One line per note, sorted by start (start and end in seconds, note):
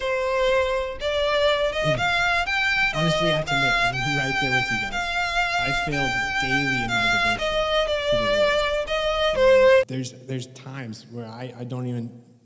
0.00 0.98 C5
1.00 1.72 D5
1.72 1.96 D#5
1.97 2.45 F5
2.45 2.93 G5
2.93 3.42 D#5
3.46 3.92 F5
3.92 4.90 G5
4.91 5.89 F5
5.91 6.87 G5
6.87 7.37 F5
7.38 7.87 D#5
7.87 8.85 D5
8.87 9.35 D#5
9.35 9.83 C5